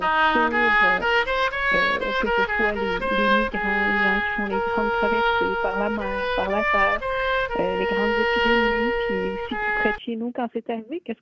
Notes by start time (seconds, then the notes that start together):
0.00 D#4
0.51 G#4
1.00 A#4
1.25 C5
1.51 C#5
2.00 C5
2.25 A#4
2.47 G#4
2.75 A#4
3.00 C5
3.52 G#4
4.50 A#4
5.99 B4
6.48 D5
7.00 C5
7.49 A#4
9.50 G#4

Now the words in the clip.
sur euh, euh, que ce soit les, les migrants, les gens qui font les grandes traversées par la mer, par la terre, euh, les grandes épidémies, puis aussi plus près de chez nous quand c'est arrivé, qu'est-ce